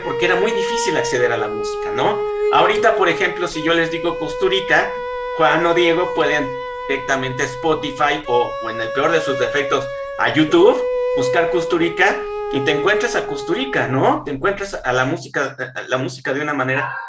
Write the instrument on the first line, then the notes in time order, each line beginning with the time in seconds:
violin
0.00 A#4
1.17 G#4
3.52 B4
8.24 C#5
10.59 B4
11.76 G#4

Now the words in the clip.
Porque era muy difícil acceder a la música, ¿no? Ahorita, por ejemplo, si yo les digo Costurica, Juan o Diego pueden directamente a Spotify o, o, en el peor de sus defectos a YouTube, buscar Costurica y te encuentras a Costurica, ¿no? Te encuentras a la música, a la música de una manera